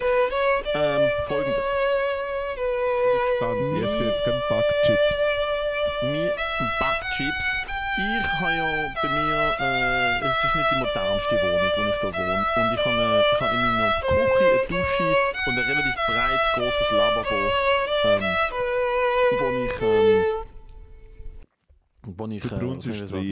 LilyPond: \new Staff \with { instrumentName = "violin" } { \time 4/4 \tempo 4 = 94 b'8 cis''8 d''4 cis''2 | b'2 d''2~ | d''2 e''4 fis''4 | g''2 e''4 f''4 |
e''4 d''2 e''4 | d''4 e''4 c''4 cis''4 | fis''4 e''4 d''4 cis''4 | d''8 e''8 b'2 a'4 | }